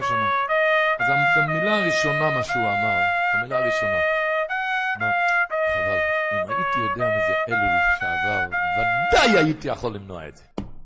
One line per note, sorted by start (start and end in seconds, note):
0.00 0.48 C#5
0.48 0.98 D#5
0.99 1.47 F5
1.47 2.47 D#5
2.48 3.48 F5
3.50 4.48 D#5
4.48 4.98 F#5
4.99 5.49 F5
5.50 6.47 D#5
6.47 6.97 C#5
6.99 7.49 D#5
7.50 7.99 F5
7.99 8.49 F#5
8.51 9.51 F5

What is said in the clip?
השנה. אז המילה הראשונה, מה שהוא אמר, המילה הראשונה, מה, חבל, אם הייתי יודע מזה אלול שעבר, ודאי הייתי יכול למנוע את זה.